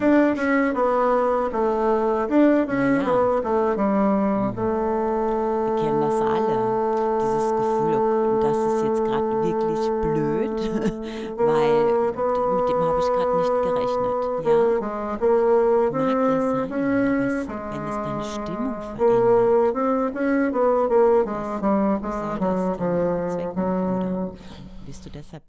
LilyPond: \new Staff \with { instrumentName = "bassoon" } { \time 4/4 \tempo 4 = 79 d'8 cis'8 b4 a4 d'8 cis'8 | b8 a8 g4 a2~ | a1~ | a2. ais4 |
b2. ais8 gis8 | ais4 c'4 cis'4 gis4~ | gis4 ais4 c'8 cis'8 b8 ais8 | gis8 g8 gis8 fis8 f4 fis4 | }